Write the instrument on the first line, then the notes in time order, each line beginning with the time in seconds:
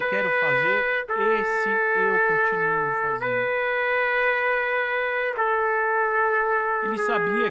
trumpet
0.00 B4
1.08 A4
3.20 B4
5.37 A4
6.97 G#4